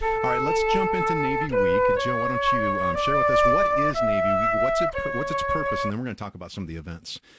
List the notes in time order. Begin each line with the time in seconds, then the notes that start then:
0.01 A4
1.51 B4
1.96 C#5
2.94 D5
3.93 E5
4.93 C#5